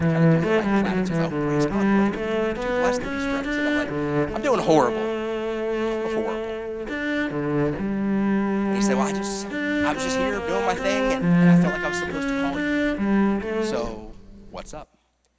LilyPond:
\new Staff \with { instrumentName = "cello" } { \time 4/4 \tempo 4 = 139 e4 a8 g8 fis8 e8 d4 | g4 a4 b4 cis'4 | d'4 d4 a2~ | a1 |
d'4 d4 g2~ | g2 d'4 c'4 | ais4 c'4 f4 f'4 | cis'4 d'4 g4 a4 | }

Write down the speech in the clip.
to kind of do the like platitudes. Like, oh, praise God, brother. I'm too blessed to be stressed. And I'm like, I'm doing horrible. Doing horrible. And he said, Well, I just, I was just here doing my thing, and, and I felt like I was supposed to call you. So, what's up?